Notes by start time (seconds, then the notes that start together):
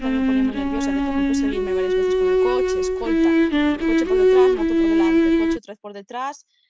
0.00 C4
0.54 C#4
1.52 F#4
3.05 E4
3.51 D4
3.81 E4
4.05 F#4
4.58 E4